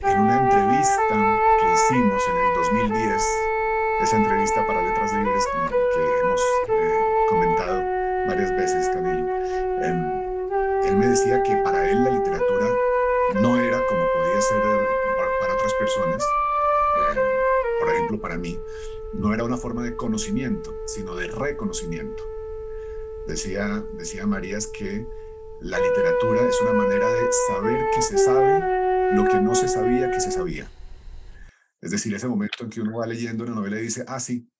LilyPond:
\new Staff \with { instrumentName = "flute" } { \time 4/4 \tempo 4 = 63 g'4 a'4 b'4 a'4~ | a'4. b'16 cis''16 b'4 a'4 | fis'2. g'4~ | g'4 b'4 c''2~ |
c''4 d''4 c''8 ais'8 a'4~ | a'1~ | a'2. b'4~ | b'4 a'8 g'8 fis'2 | }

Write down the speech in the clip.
una entrevista que hicimos en el 2010, esa entrevista para Letras Libres que, hemos eh, comentado varias veces, Camilo, em, él me decía que para él la literatura no era como podía ser para otras personas, eh, por ejemplo, para mí, no era una forma de conocimiento, sino de reconocimiento. Decía, decía Marías que la literatura es una manera de saber que se sabe lo que no se sabía que se sabía. Es decir, ese momento en que uno va leyendo una novela y dice, ah, sí,